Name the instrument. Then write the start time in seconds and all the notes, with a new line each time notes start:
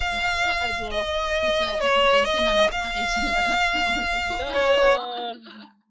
violin
0.00 F5
0.90 D#5
1.80 C#5
2.24 D#5
2.71 F5
4.53 C#5